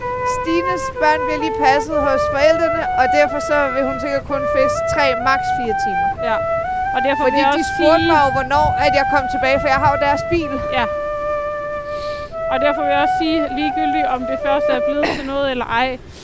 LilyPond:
\new Staff \with { instrumentName = "flute" } { \time 4/4 \tempo 4 = 127 b'4 c''4 b'4 a'4 | d''4 e''4 fis''4 e''4~ | e''4 d''4 e''4 fis''4 | g''4 e''4 fis''8 g''8 a''4 |
g''2 fis''4 g''8 fis''8 | e''2 d''2~ | d''2 e''4 fis''4 | e''8 fis''16 g''16 fis''4 e''8 d''4. | }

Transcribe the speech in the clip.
Stines børn bliver lige passet hos forældrene, og derfor så vil hun sikkert kun fiske tre, maks fire timer. Ja. Og derfor Fordi vil jeg de også spurgte sige... mig jo, hvornår at jeg kom tilbage, for jeg har jo deres bil. Ja. Og derfor vil jeg også sige, ligegyldigt om det først er blevet til noget eller ej,